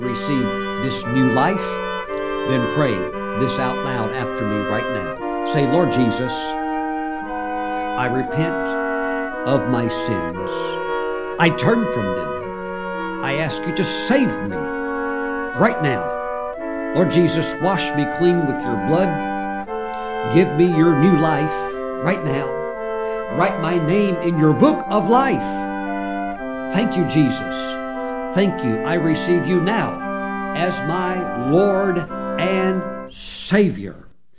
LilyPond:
<<
  \new Staff \with { instrumentName = "flute" } { \time 4/4 \tempo 4 = 58 d''1 | dis''4 f''4 g''4 fis''4 | e''4 dis''4 cis''4 dis''4 | cis''4 b'4 cis''4 d''4 |
e''4 fis''4 g''4 fis''4 | g''4 e''2~ e''8 g''8~ | g''4 f''8 e''2~ e''8~ | e''8 d''2~ d''8 c''4 | }
  \new Staff \with { instrumentName = "oboe" } { \time 4/4 b'4 a'8 b'8 c''4 b'4 | c''4 ais'2 b'4 | fis'4. gis'8 ais'4 b'4 | ais'4 gis'4 fis'2 |
a'2 b'4 c''4 | d''4 c''2.~ | c''8 b'4 g'2 a'8~ | a'4 g'4. f'8 e'4 | }
  \new Staff \with { instrumentName = "clarinet" } { \time 4/4 g'4 a'4 g'8 fis'8 g'4~ | g'4 f'4 dis'2 | cis'4 dis'8 e'8 fis'2~ | fis'8 e'8 dis'4 cis'4 b4 |
e'4 d'2 a'4 | g'2 a'4. f'8 | e'8 d'4 c'2~ c'8~ | c'2 b4 g4 | }
  \new Staff \with { instrumentName = "bassoon" } { \time 4/4 g4 fis4 d4 g4 | c'4 d'4 dis'4 gis4 | ais4 b4 e8 dis8 b4 | fis4 gis4 ais4 b4 |
cis'4 d'4 g4 a4 | b4 c'8 ais8 a8 g8 f4 | g4. c4 c'8 b8 a8 | g8 f8 g4 g,4 c4 | }
>>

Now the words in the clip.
receive this new life, then pray this out loud after me right now. Say, Lord Jesus, I repent of my sins. I turn from them. I ask you to save me right now. Lord Jesus, wash me clean with your blood. Give me your new life right now. Write my name in your book of life. Thank you, Jesus. Thank you. I receive you now as my Lord and Savior.